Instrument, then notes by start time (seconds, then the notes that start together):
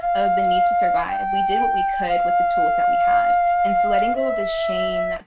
flute
0.00 F5
1.06 G5
2.08 F5
4.15 E5